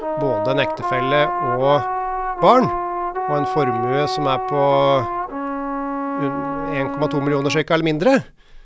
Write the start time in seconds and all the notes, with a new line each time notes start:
0.00 D#4
0.81 F4
1.59 F#4
2.37 F4
3.14 F#4
4.70 F4
5.30 C#4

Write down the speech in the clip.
både en ektefelle og barn, og en formue som er på 1,2 millioner cirka eller mindre,